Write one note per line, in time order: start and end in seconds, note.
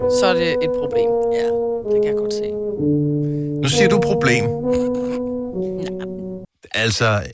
0.00 0.91 B3
0.91 1.83 A#3
1.83 2.76 G#3
2.78 3.70 D3
3.72 4.62 A#3
4.62 5.53 B3
5.53 6.45 F#3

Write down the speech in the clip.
så er det et problem. Ja, det kan jeg godt se. Nu siger du problem. Nej. Altså,